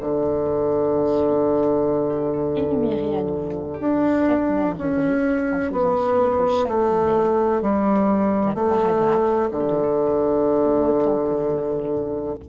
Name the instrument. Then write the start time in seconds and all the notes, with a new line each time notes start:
bassoon
0.00 D3
3.80 D4
4.77 C#4
5.72 B3
6.68 A3
7.61 G3
8.54 A3
9.51 D3